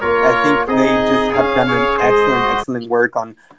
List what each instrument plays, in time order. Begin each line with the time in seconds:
0.00 tuba A#3, trombone F4, trumpet A#4, oboe C#5
0.67 tuba C4, trombone D#4, trumpet G#4, oboe D#5
1.33 trombone C#4, tuba C#4, oboe F5
1.66 trombone G#4, trumpet C#5
1.97 tuba G#3, trumpet C5, oboe D#5
2.30 trombone F#4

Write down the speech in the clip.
I think they just have done an excellent excellent work on